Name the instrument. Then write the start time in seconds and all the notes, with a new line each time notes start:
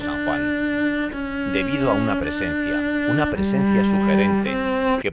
cello
0.00 D4
1.12 C#4
2.23 D4
3.35 G3
4.45 C4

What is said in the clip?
San Juan? Debido a una presencia, una presencia sugerente, que